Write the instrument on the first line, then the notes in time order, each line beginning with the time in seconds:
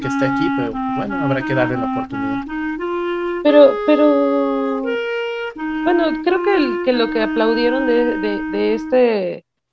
clarinet
0.00 C#4
0.71 C4
1.06 C#4
1.39 D#4
1.71 C4
2.09 C#4
2.46 D#4
2.77 F4
3.45 G#4
4.83 A#4
5.55 D#4
6.24 F4
6.89 D#4